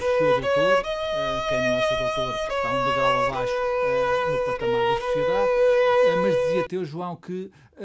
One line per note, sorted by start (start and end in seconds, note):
0.00 0.42 B4
0.42 0.83 C#5
0.83 2.49 D#5
2.49 3.32 C#5
3.34 4.59 B4
4.59 5.00 A#4
5.00 6.67 B4